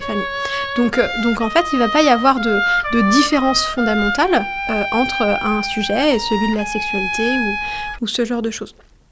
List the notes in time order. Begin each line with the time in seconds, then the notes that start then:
0.00 C#5
0.92 F5
1.39 D#5
2.36 F5
2.83 D5
3.29 D#5
3.76 F5
4.19 G5
6.09 A#5
6.58 G#5